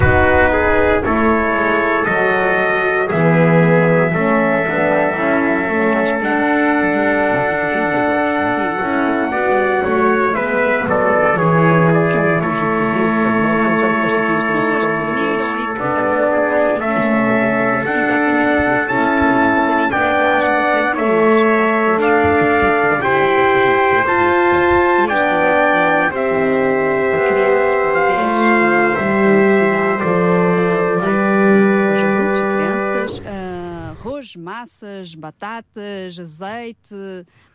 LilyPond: <<
  \new Staff \with { instrumentName = "trumpet" } { \time 4/4 \tempo 4 = 58 b'4 cis''4 dis''4 e''4~ | e''2 fis''2~ | fis''2 e''8 d''8 cis''8 d''8 | cis''2.~ cis''16 d''8.~ |
d''16 e''4 fis''4 a''4 g''8 fis''16~ | fis''16 e''4 f''4 g''4 a''8.~ | a''16 g''4 e''4.~ e''16 f''4 | e''4 d''2. | }
  \new Staff \with { instrumentName = "trumpet" } { \time 4/4 fis'8 gis'8 a'2 gis'4 | a'1~ | a'4 d''8 cis''8 b'8 a'8 gis'4 | a'2.~ a'8. gis'16~ |
gis'16 a'2. d''8.~ | d''16 cis''4 d''4 c''4.~ c''16~ | c''16 d''4 c''2~ c''8.~ | c''2 b'2 | }
  \new Staff \with { instrumentName = "horn" } { \time 4/4 dis'4 e'4 fis'4 b4 | cis'8 d'8 e'8 cis'8 d'2~ | d'8 e'8 fis'4 b4 e'4~ | e'2.~ e'16 d'8.~ |
d'16 cis'4 d'4 e'4 d'8.~ | d'16 a'2 g'4 f'8.~ | f'16 d'4 g'2 f'8. | g'4 a'4 g'2 | }
  \new Staff \with { instrumentName = "double bass" } { \time 4/4 b4 a8 gis8 fis4 e4 | a8 b8 cis'8 a8 d'2~ | d'8 cis'8 b8 a8 gis8 fis8 e4 | a2.~ a16 b8.~ |
b16 a4 d'4 cis'4 b8.~ | b16 a4 d'4 e'4 f'8.~ | f'16 b4 c'4 b4 a8. | g4 f4 g2 | }
>>